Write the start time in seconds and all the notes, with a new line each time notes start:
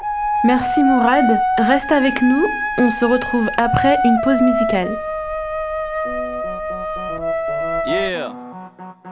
0.00 G#5
0.59 F#5
1.79 G#5
3.61 F#5
4.17 E5
4.80 D#5
7.19 E5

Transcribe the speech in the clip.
Merci Mourad. Reste avec nous, on se retrouve après une pause musicale. Yeah.